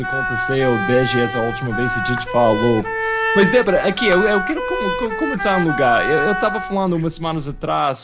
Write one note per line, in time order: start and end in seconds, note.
0.00 0.57 F#4
0.58 1.69 G4
1.69 2.26 F#4
2.26 2.82 B4
2.83 3.66 A4
3.66 3.94 G4
3.96 4.53 F#4
4.56 5.08 B4
5.08 5.36 A4
5.37 5.66 G4
5.66 6.79 F#4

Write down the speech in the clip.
aconteceram desde essa última vez que a gente falou. Mas, Débora, aqui, eu, eu quero com, com, começar um lugar. Eu estava falando umas semanas atrás